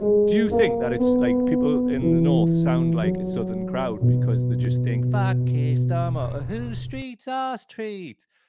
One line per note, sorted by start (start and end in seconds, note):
0.00 0.50 G#3
0.51 0.98 A#3
0.98 1.98 B3
2.01 3.01 E3
3.01 4.01 F#3
4.01 6.01 B2